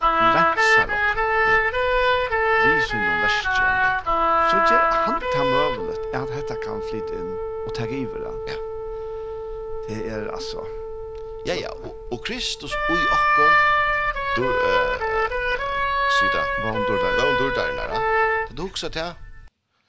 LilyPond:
\new Staff \with { instrumentName = "oboe" } { \time 4/4 \tempo 4 = 104 e'4 a'8 gis'8 a'4 b'4 | a'4 gis'4 fis'4 e'4~ | e'4 b'4 a'2~ | a'1~ |
a'1~ | a'2 d''2~ | d''8 cis''8 b'4 a'8 b'8 cis''4~ | cis''4 b'2 a'4 | }